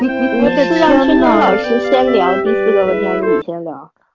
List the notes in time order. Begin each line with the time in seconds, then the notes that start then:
0.00 C4 E4 C5
0.06 G5
0.43 F3 F4 A5
0.85 F4
1.06 E4 G4
1.23 D4 A4 D5 F5
1.44 C4
1.62 B3 G4 G5
1.83 F5
2.05 C4 E5
2.21 C5
2.42 G3 B4 D5
2.84 G#3 E4 E5
3.21 A3 A4 C5